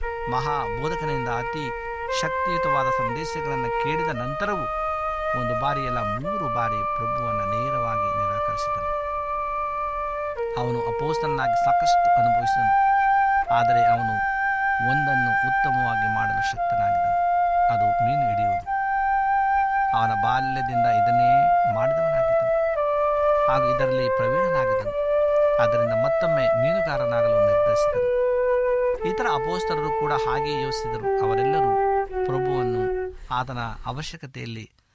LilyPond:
\new Staff \with { instrumentName = "flute" } { \time 4/4 \tempo 4 = 58 ais'2 c''4 ais'4 | dis''2 d''2~ | d''2 ais'4 f''4 | g''4 f''8 g''2~ g''8 |
f''2 g''2 | f''4 e''4 d''4 c''4 | d''4 e''4 d''4 b'4 | a'2 g'4 fis'4 | }